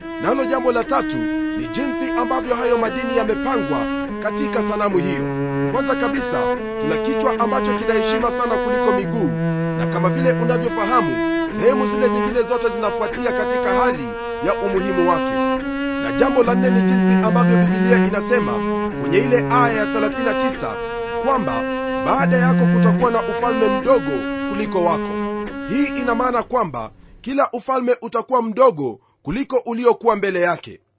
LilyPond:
\new Staff \with { instrumentName = "cello" } { \time 4/4 \tempo 4 = 73 e'4 dis'4 e'4 ais8 c'8 | cis'4 gis4 cis4 cis'8 b8 | a4 gis8 a8 b4 e4~ | e4 e'4 gis4 ais4 |
b4 ais4 c'4 cis'4 | fis4 f8 fis8 gis4 cis4 | cis'8 c'8 ais4 c'4 f4 | ais8 c'8 cis'4 gis4 cis'4 | }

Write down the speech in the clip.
Nalo jambo la tatu ni jinsi ambavyo hayo madini yamepangwa katika sanamu hiyo. Kwanza kabisa tuna kichwa ambacho kinaheshima sana kuliko miguu na kama vile unavyofahamu sehemu zile zingine zote zinafuatia katika hali ya umuhimu wake. Na jambo la nne ni jinsi ambavyo bibilia inasema kwenye ile aya ya 39 kwamba baada yako kutakuwa na ufalme mdogo kuliko wako. Hii ina maana kwamba kila ufalme utakuwa mdogo kuliko uliokuwa mbele yake.